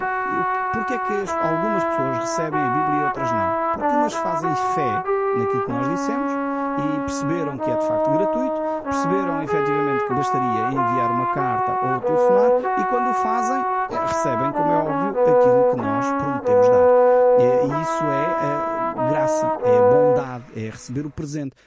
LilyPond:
\new Staff \with { instrumentName = "trombone" } { \time 4/4 \tempo 4 = 95 fis'2 e'2 | fis'4 e'4 d'8 e'8 fis'4 | g'4 cis'2. | dis'2 cis'4 gis'4 |
fis'4 f'4 fis'4 b4 | fis'2 e'4 d'8 cis'8 | b4 cis'4 b2 | e'2 dis'4 b4 | }